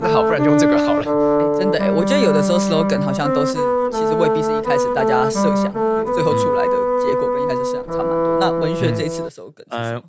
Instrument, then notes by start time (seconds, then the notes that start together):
bassoon
0.00 A3
0.36 D4
1.04 D3
1.78 G3
3.21 C4
3.54 B3
3.91 A3
4.63 B3
4.95 A3
5.33 G3
5.73 A3
6.04 B3
7.87 E3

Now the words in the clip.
那好，不然就用这个好了。哎，真的哎，我觉得有的时候 slogan 好像都是其实未必是一开始大家设想的，最后出来的结果跟一开始设想差蛮多。那文学这一次的 slogan 嗯、么？